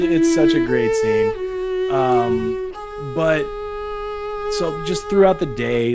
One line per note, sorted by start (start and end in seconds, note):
0.00 0.68 E4
0.68 1.34 A4
1.34 2.71 F#4
2.74 5.79 G#4